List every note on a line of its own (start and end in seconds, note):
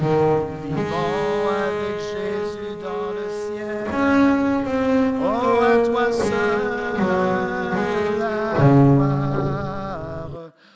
0.00 0.75 D#3
0.75 3.87 G#3
3.91 4.64 C#4
4.64 5.42 C4
5.42 6.19 A#3
6.22 6.98 G#3
6.98 7.75 F#3
7.75 8.53 G#3
8.58 9.36 C#3